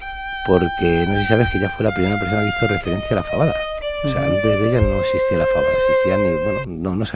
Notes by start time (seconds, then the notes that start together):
0.00 G5
1.87 F5
2.84 D#5
3.81 D5
4.75 C5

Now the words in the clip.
porque no sé si sabes que ella fue la primera persona que hizo referencia a la fabada. O sea, antes de ella no existía la fabada, existía ni, bueno, no, no se